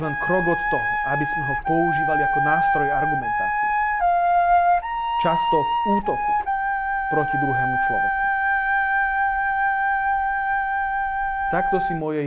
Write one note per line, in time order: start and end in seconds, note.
0.00 1.60 G#5
1.64 3.21 G5
3.21 4.00 G#5
4.00 4.80 F5
4.81 6.01 A#5
6.03 6.43 G#5
6.44 12.01 G5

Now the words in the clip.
len krok od toho, aby sme ho používali ako nástroj argumentácie. Často v útoku proti druhému človeku. Takto si moje